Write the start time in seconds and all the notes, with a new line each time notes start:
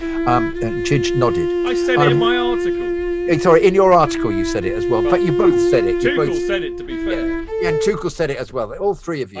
0.00 E4
0.54 F4
4.04 E4
4.60 F4
6.88 E4
7.47 A4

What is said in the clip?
Um, and Chidge nodded. I said it in Um, my article. Eh, Sorry, in your article you said it as well, Well, but you both said it. You Tuchel both, said it, to be fair. yeah, and Tuchel said it as well. All three of you.